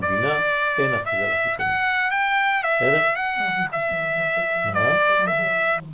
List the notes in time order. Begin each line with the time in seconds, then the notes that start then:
0.01 D5
1.05 E5
1.58 F#5
2.10 G5
2.63 E5
3.15 F#5
3.72 E5
4.74 D5
5.26 E5